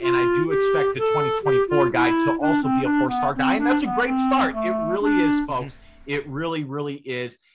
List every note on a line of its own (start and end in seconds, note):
0.00 0.47 F4
0.47 0.94 G4
0.97 1.43 A4
1.43 1.67 G4
1.67 1.91 F4
1.91 2.39 E4
2.39 2.62 D4
2.62 2.83 C4
2.83 3.06 D4
3.06 3.30 B3
3.35 3.57 C4
3.57 3.81 D4
3.82 4.04 B3
4.04 4.52 C4
4.52 4.99 A3
4.99 5.47 D4